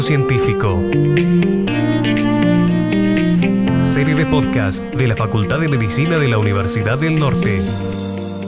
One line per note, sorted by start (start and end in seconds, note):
0.00 0.66 G4
0.66 1.67 F4
1.71 2.03 D#4
2.03 2.69 D4
2.69 3.36 D#4
3.38 4.73 C4
4.74 7.95 A#3